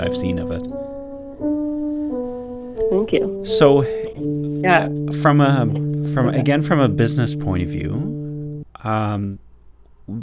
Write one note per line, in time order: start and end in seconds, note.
0.00 0.69 B3
0.69 1.38 C#4
1.40 2.09 D4
2.09 2.76 B3
2.76 3.10 A3
3.13 3.46 G3
3.46 4.15 A3
4.16 8.63 D3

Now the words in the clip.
I've seen of it. Thank you. So, yeah, from a from okay. again from a business point of view, um,